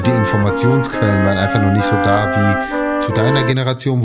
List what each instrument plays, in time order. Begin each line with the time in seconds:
0.00 bassoon F3, clarinet C4, oboe A4, flute C5
0.23 clarinet C#4
0.35 clarinet D#4
0.45 bassoon A#3, clarinet C#4, oboe F4, flute A#4
0.89 bassoon C4, clarinet D#4, oboe G#4, flute D#5
1.32 bassoon C#4, clarinet C#4, flute F5
1.75 bassoon B3, clarinet D4, oboe G4
2.21 bassoon C4, clarinet C4, flute E5
2.66 bassoon B3, clarinet D4, flute D5
3.08 bassoon A3, clarinet E4, oboe A4, flute C5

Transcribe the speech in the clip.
die Informationsquellen waren einfach noch nicht so da wie zu deiner Generation,